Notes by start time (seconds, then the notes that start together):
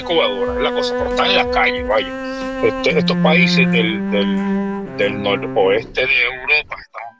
0.00 B3
1.91 C4
2.89 F3
3.88 G3
4.85 C3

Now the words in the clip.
incubadora, es la cosa, pero está en la calle, vaya. Este, estos países del, del, del noroeste de Europa están